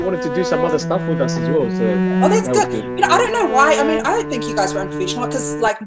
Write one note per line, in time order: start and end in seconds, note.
0.00 0.79 B3
0.79 1.60 E3
1.61 2.42 F#3
2.42 3.23 B2
3.27 4.03 A3
4.03 5.65 D3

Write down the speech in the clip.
wanted to do some other stuff with us as well. So Oh, that's that good. good. You know, I don't know why. I mean, I don't think you guys were unprofessional because, like,